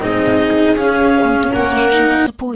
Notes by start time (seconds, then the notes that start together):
0.00 C4 D#4 G#4 D#5
0.75 C#4 F5
1.50 A#3 A#4 F#5
1.91 D#4